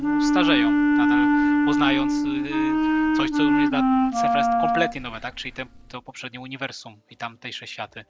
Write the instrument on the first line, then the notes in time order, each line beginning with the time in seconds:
clarinet
0.00 D4
2.47 D#4
3.30 D4
3.69 C4
4.10 A#3